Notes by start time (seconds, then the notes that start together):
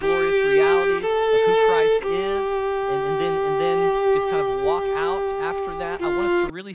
0.01 G4
1.01 A4
2.02 G4
5.99 F4